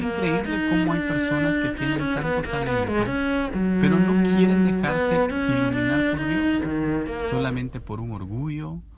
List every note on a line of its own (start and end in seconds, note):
0.00 0.44 A#3
0.45 0.87 D#4
0.87 1.75 D4
1.77 1.99 D#4
1.99 2.21 C#4
2.21 2.43 B3
2.45 2.66 A#3
2.66 2.87 B3
2.87 3.06 G#3
3.06 3.50 C#4
3.53 4.85 F#3
4.86 5.30 B3
5.30 5.73 C#4
5.73 6.17 D4
6.17 6.61 D#4
6.64 7.06 D#3
7.06 7.50 A#3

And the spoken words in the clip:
increíble cómo hay personas que tienen tanto talento, pero no quieren dejarse iluminar por Dios, solamente por un orgullo